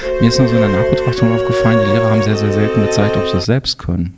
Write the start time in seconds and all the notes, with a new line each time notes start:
0.00 A3 F#4 C5
1.14 A#3 C#5
2.27 C4 A4 D#5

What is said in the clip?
Mir ist nur so in der Nachbetrachtung aufgefallen, die Lehrer haben sehr, sehr selten gezeigt, ob sie es selbst können.